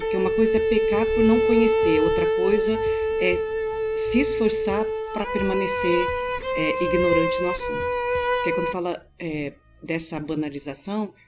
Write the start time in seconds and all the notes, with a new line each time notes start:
0.00 A4
5.23 B4
6.42 C5
7.59 B4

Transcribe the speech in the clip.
Porque uma coisa é pecar por não conhecer, outra coisa é se esforçar para permanecer é, ignorante no assunto. Porque é quando fala é, dessa banalização,